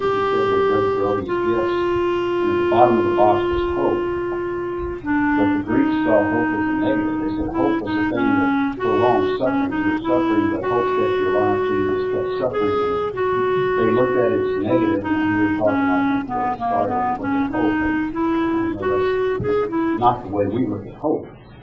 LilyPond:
\new Staff \with { instrumentName = "clarinet" } { \time 4/4 \tempo 4 = 96 g'2 f'2~ | f'1 | d'4 dis'2. | e'8 dis'8 cis'4 fis'4 cis'8 dis'8 |
e'4 fis'2. | gis'4 fis'2~ fis'8 e'8 | dis'4 cis'4 b8 ais8 b8 cis'8 | dis'4 e'4 fis'4 gis'8 e'8 | }